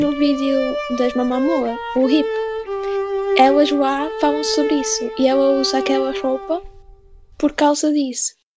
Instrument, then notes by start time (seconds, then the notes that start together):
violin
0.00 D5
1.31 C5
1.67 A#4
2.02 A4
2.65 G4
3.96 A4
5.29 G4